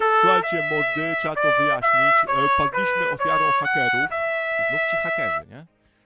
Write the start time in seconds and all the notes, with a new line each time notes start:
0.00 A4
0.42 E5
1.35 D5
1.81 E5
2.26 C#5
2.72 B4
3.18 C#5
3.64 F#5
4.10 E5